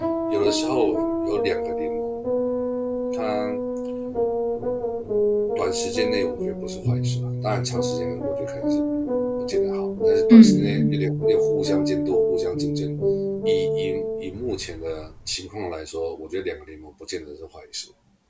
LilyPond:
\new Staff \with { instrumentName = "tuba" } { \time 4/4 \tempo 4 = 134 e'4 dis'4 e'4 ais4~ | ais4 b2.~ | b4~ b16 ais4 b8 ais8 gis8.~ | gis16 ais4 b4 fis4 b,8.~ |
b,4~ b,16 b4 cis'4 d'8.~ | d'16 b4 g4 a4 d8.~ | d4 a4 d'4 a4 | d4 g4 a2 | }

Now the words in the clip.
有的时候有两个联盟，它短时间内我觉得不是坏事吧？当然，长时间我觉得可能是不见得好。但是短时间内有点有点互相监督、互相竞争。以以以目前的情况来说，我觉得两个联盟不见得是坏事，